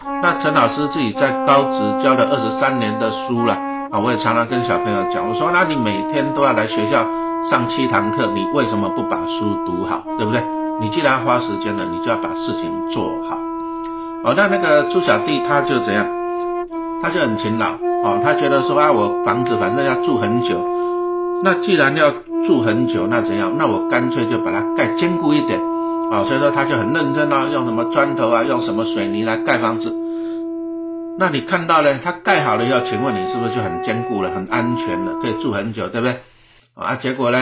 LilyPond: \new Staff \with { instrumentName = "saxophone" } { \time 4/4 \tempo 4 = 54 cis'4 c'2 cis'8 dis'8 | f'4 dis'4 e'2~ | e'4 dis'4 e'2~ | e'4 f'2 e'4 |
f'1 | e'1~ | e'1~ | e'4 fis'2 e'4 | }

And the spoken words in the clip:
那陈老师自己在高职教了二十三年的书了，啊，我也常常跟小朋友讲，我说那你每天都要来学校上七堂课，你为什么不把书读好，对不对？你既然花时间了，你就要把事情做好。哦，那那个朱小弟他就怎样？他就很勤劳，哦，他觉得说啊，我房子反正要住很久，那既然要住很久，那怎样？那我干脆就把它盖坚固一点，啊，所以说他就很认真啊，用什么砖头啊，用什么水泥来盖房子。那你看到呢？他盖好了以后，请问你是不是就很坚固了、很安全了，可以住很久，对不对？啊，结果呢？